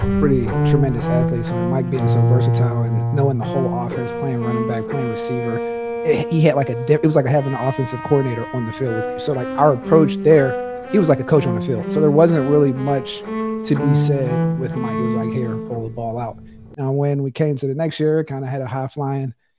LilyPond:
\new Staff \with { instrumentName = "double bass" } { \time 4/4 \tempo 4 = 122 g4 d4 e4 f4 | ais,2. f4 | ais4 a4 ais2~ | ais2. dis'4~ |
dis'2 b4 c'4 | g4 b4 c'4 f4 | g4 c'4 gis4 a4 | d4 e4 a2 | }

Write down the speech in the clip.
pretty tremendous athletes. So Mike being so versatile and knowing the whole offense, playing running back, playing receiver, it, he had like a it was like having an offensive coordinator on the field with you. So like our approach there, he was like a coach on the field. So there wasn't really much to be said with Mike. It was like here, roll the ball out. Now when we came to the next year, kind of had a high flying.